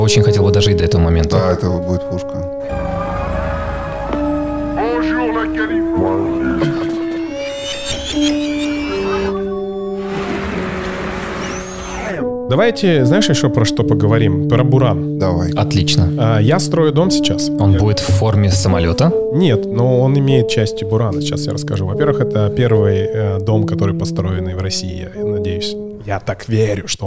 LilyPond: \new Staff \with { instrumentName = "tuba" } { \time 4/4 \tempo 4 = 74 gis2 cis'2~ | cis'4 d'4 dis'4 e'4~ | e'4 cis'4 d'4 g4~ | g4 fis2 b8 cis'8 |
d'4 d2.~ | d4 d'4 cis'4 b8 a8 | g4 a4 d4 gis4 | a4 e4 fis4 gis4 | }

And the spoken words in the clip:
очень хотел бы дожить до этого момента. Да, это будет пушка. Bonjour. Давайте, знаешь, еще про что поговорим? Про Буран. Давай. Отлично. А, Я строю дом сейчас. Он будет в форме самолета. Нет, но он имеет части Бурана. Сейчас я расскажу. Во-первых, это первый э, дом, который построенный в России. Я надеюсь, я так верю, что